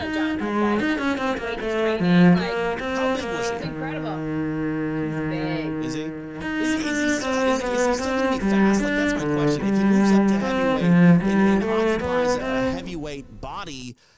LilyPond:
\new Staff \with { instrumentName = "cello" } { \time 4/4 \tempo 4 = 150 dis'4 gis4 dis'8 cis'8 c'8 ais8 | a4 f4 ais4 c'4 | ais4 dis2.~ | dis1 |
dis'4 d'4 c'4 b4 | c'4 g4 d'4 d4 | g2 c'4 f4 | g4 a4 b4 c'4 | }